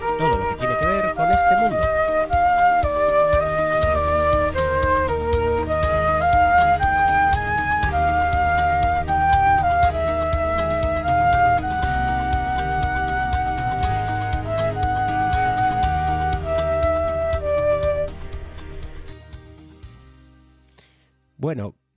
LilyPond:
\new Staff \with { instrumentName = "flute" } { \time 4/4 \tempo 4 = 106 ais'4 dis''4 f''4 dis''4 | f''4 d''4 dis''4 d''4 | c''4 ais'4 dis''4 f''4 | g''4 gis''4 f''2 |
g''4 f''8 e''2 f''8~ | f''8 fis''2.~ fis''8~ | fis''4. e''8 fis''2~ | fis''4 e''4.~ e''16 d''4~ d''16 | }